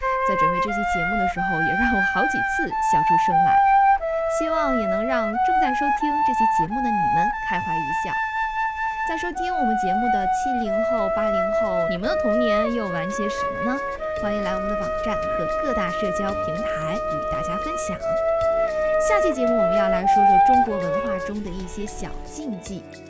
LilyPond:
\new Staff \with { instrumentName = "flute" } { \time 4/4 \tempo 4 = 90 c''4 f''4 g''2 | a''4 g''4 e''2 | fis''8 gis''8 a''4 gis''4 a''4~ | a''2 fis''2 |
e''2 dis''4 cis''4~ | cis''4 dis''2.~ | dis''2. e''4 | dis''4 e''4 g''4 cis''4 | }